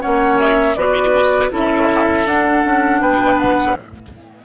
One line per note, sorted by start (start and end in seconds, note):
0.00 0.76 A#3
0.00 0.75 C#4
0.00 0.76 C#5
0.00 0.39 F#5
0.39 0.74 E5
0.74 1.51 B3
0.74 1.50 F#4
0.74 1.51 B4
0.74 1.49 D5
1.50 2.25 C#4
1.50 2.25 E4
1.50 3.01 A4
1.50 2.27 E5
2.25 2.63 D4
2.25 3.75 D4
2.25 3.01 F#5
2.65 3.00 C#4
3.00 3.75 B3
3.00 3.75 B4
3.00 3.38 G5
3.39 3.75 F#5